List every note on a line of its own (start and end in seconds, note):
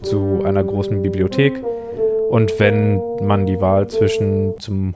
0.01 1.30 G3
1.30 1.62 C4
1.62 1.95 A#3
1.96 2.60 A3
2.60 3.90 A#3
3.91 4.56 A3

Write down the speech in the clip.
zu einer großen Bibliothek. Und wenn man die Wahl zwischen zum